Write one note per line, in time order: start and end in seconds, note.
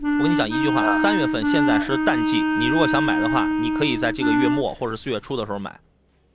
0.00 0.46 D4
0.47 1.38 D#4
1.38 1.84 D4
1.85 4.16 D#4
4.16 4.62 D4